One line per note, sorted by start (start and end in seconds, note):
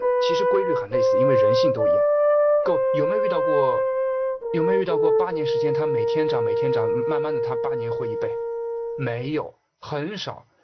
0.00 0.88 B4
0.91 1.76 C5
1.76 2.64 D5
2.64 4.40 C5
4.41 4.85 A#4
4.87 5.28 A4
5.28 9.47 A#4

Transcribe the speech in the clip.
其实规律很类似，因为人性都一样。各位有没有遇到过？有没有遇到过八年时间它每天涨，每天涨，慢慢的它八年会一倍？没有，很少。